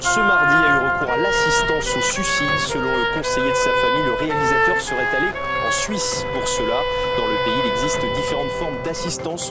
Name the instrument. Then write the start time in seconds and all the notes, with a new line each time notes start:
oboe
0.03 F4
1.07 A#4
1.85 B4
2.15 C#5
2.68 A#4
3.23 B4
4.29 A4
4.86 G#4
5.34 C#5
5.89 B4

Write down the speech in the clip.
ce mardi, a eu recours à l'assistance au suicide. Selon le conseiller de sa famille, le réalisateur serait allé en Suisse pour cela. Dans le pays, il existe différentes formes d'assistance